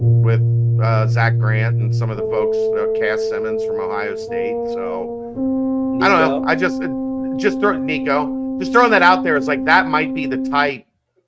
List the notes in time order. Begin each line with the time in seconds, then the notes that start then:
0.00 A#2
2.15 A3
4.27 A#3
5.35 C4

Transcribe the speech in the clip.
with uh, Zach Grant and some of the folks, uh, Cass Simmons from Ohio State. So Nico. I don't know. I just uh, just throw Nico. Just throwing that out there is like that might be the type